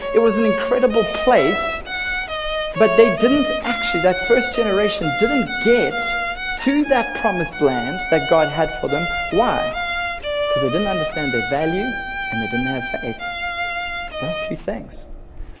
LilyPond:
\new Staff \with { instrumentName = "violin" } { \time 4/4 \tempo 4 = 132 cis''2 dis''4 e''4 | fis''4 dis''4 cis''4 dis''4 | f''4 fis''4 dis''4 f''4 | fis''4 f''4 fis''8 ais''8 gis''4~ |
gis''8 fis''2. f''8~ | f''8 dis''4 f''4 d''4 dis''8~ | dis''8 fis''4 g''2~ g''8~ | g''4 f''2 dis''4 | }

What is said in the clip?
It was an incredible place. But they didn't actually, that first generation didn't get to that promised land that God had for them. Why? Because they didn't understand their value and they didn't have faith. Those two things.